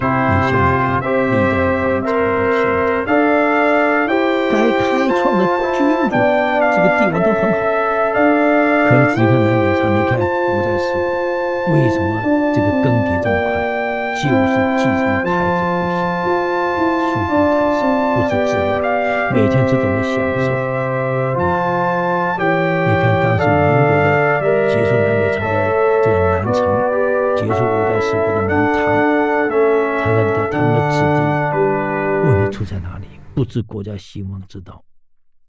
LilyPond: <<
  \new Staff \with { instrumentName = "trumpet" } { \time 4/4 \tempo 4 = 59 c''4 e''4 c''4 f''4 | g''4 a''4 g''8 f''8 e''4 | f''4 g''4 a''2~ | a''4 g''2 a''4~ |
a''2 g''8 f''8 e''4~ | e''4 a''4 g''4 f''4 | e''2 d''4 e''4 | fis''4 e''4 fis''4 b'4 | }
  \new Staff \with { instrumentName = "horn" } { \time 4/4 g'4 c''4 e''4 d''4 | c''2 d''4 e''4 | d''4 c''2. | d''2 c''2~ |
c''4 d''2 c''4~ | c''2 cis''4 d''4~ | d''4 cis''4 b'4 a'4~ | a'2. g'4 | }
  \new Staff \with { instrumentName = "trombone" } { \time 4/4 e'8 f'8 g'4 ais'4 a'4 | g'4 f'8 e'8 d'4 a'4~ | a'4 g'4 f'2~ | f'2 e'4 f'4~ |
f'2 g'2~ | g'4 f'4 g'4 a'4 | ais'4 a'4 fis'8 g'8 fis'8 e'8 | d'4 cis'4 d'2 | }
  \new Staff \with { instrumentName = "tuba" } { \time 4/4 c4 c'2 d'4 | e'4 f'4 b4 cis'4 | d'4 e'4 f'4. e'8 | d'8 c'8 ais4 c'4 f4 |
f'8 e'8 d'8 c'8 b4 c'4 | c4 f4 e4 d4 | g4 a4 b4 cis'4 | d'4 a4 d4 g4 | }
>>